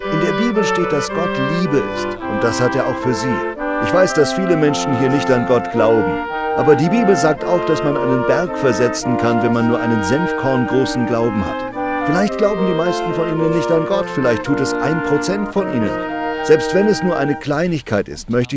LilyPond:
<<
  \new Staff \with { instrumentName = "flute" } { \time 4/4 \tempo 4 = 110 d''1 | c''2~ c''8 d''4 e''8~ | e''8 f''2. g''8~ | g''8 f''4 dis''4 d''4 dis''8~ |
dis''8 f''4 g''2~ g''8~ | g''8 gis''4 g''8 f''8 dis''4 f''8 | dis''8 d''4 c''4 ais'4.~ | ais'8 dis''4 f''8 g''2 | }
  \new Staff \with { instrumentName = "oboe" } { \time 4/4 b'4 a'8 b'8 c''4 b'4 | g'4. a'4 g'4.~ | g'8 a'2 ais'4.~ | ais'8 a'4 c''4 ais'4 a'8~ |
a'8 ais'2.~ ais'8~ | ais'8 c''4 d''4 c''4.~ | c''8 ais'4 a'4 f'4.~ | f'8 ais'2.~ ais'8 | }
  \new Staff \with { instrumentName = "clarinet" } { \time 4/4 g'4 a'4 g'4. f'8 | e'2 f'8 d'4 c'8~ | c'2~ c'8 d'4 dis'8 | d'8 c'4 f'2 dis'8~ |
dis'8 f'4 dis'2~ dis'8~ | dis'4. d'4 g'4 f'8~ | f'2 dis'8 d'4.~ | d'8 dis'2.~ dis'8 | }
  \new Staff \with { instrumentName = "bassoon" } { \time 4/4 g4 fis4 g4 g,4 | c4. a4 b4 c'8~ | c'8 f2 ais4 dis8~ | dis8 f4 a4 ais4 c'8~ |
c'8 d'4 dis'4 dis4 d'8~ | d'8 c'4 b4 c'8 ais8 a8~ | a8 ais4 f4 ais,4 ais8 | gis8 fis8 f8 dis2~ dis8 | }
>>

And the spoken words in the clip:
In der Bibel steht, dass Gott Liebe ist und das hat er auch für sie. Ich weiß, dass viele Menschen hier nicht an Gott glauben, Aber die Bibel sagt auch, dass man einen Berg versetzen kann, wenn man nur einen Senfkorn großen Glauben hat. Vielleicht glauben die meisten von Ihnen nicht an Gott, vielleicht tut es ein Prozent von Ihnen. Selbst wenn es nur eine Kleinigkeit ist, möchte